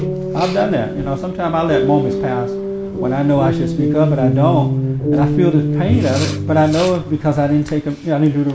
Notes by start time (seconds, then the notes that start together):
0.00 F#3
1.68 G3
2.94 F#3
3.36 E3
3.76 D3
4.16 C3
5.02 D3
5.86 G2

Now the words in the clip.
I've done that. You know, sometimes I let moments pass when I know I should speak up, but I don't, and I feel the pain of it. But I know it because I didn't take, a, you know, I didn't do the